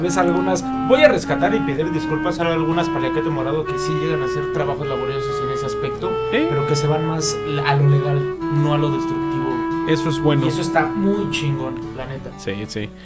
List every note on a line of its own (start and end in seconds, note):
0.00 0.58 C#4
0.58 1.18 C4
1.21 1.77 C#4
1.77 2.37 D#4
2.37 3.57 E4
3.62 4.78 F#4
4.78 5.98 G#4
5.99 7.18 A4
7.18 7.78 G#4
7.79 8.36 F#4
8.36 11.96 E4